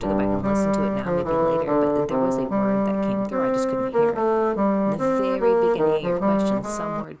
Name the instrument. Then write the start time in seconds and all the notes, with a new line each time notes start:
bassoon
0.01 G2
0.42 G3
1.04 F3
1.24 E3
1.65 D3
2.08 C3
2.49 G3
3.30 C4
3.93 A#3
4.14 A3
4.55 G3
4.98 C4
5.40 A#3
5.77 D#3
6.02 F3
6.20 G3
6.62 G#3